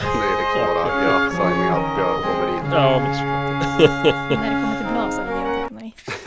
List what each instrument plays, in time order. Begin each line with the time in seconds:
0.00 double bass G#3, saxophone G#4, flute C5, oboe D#5
0.86 double bass C#4, flute C#5, oboe F5
1.29 double bass F3, saxophone C#4, flute G#4, oboe C#5
1.73 double bass D#3, flute A#4, oboe D#5
2.20 double bass G#3, saxophone C4, flute G#4
2.61 double bass C#3, saxophone C#4, oboe F5
4.39 double bass C#4
4.81 double bass C4, saxophone D#4
5.25 double bass A#3, saxophone C#4, flute A#4
5.44 oboe F#5